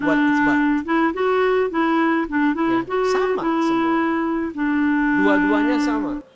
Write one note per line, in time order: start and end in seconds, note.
0.00 0.85 D4
0.85 1.13 E4
1.13 1.70 F#4
1.70 2.27 E4
2.28 2.54 D4
2.54 2.82 E4
2.87 3.39 F#4
3.39 4.52 E4
4.54 6.21 D4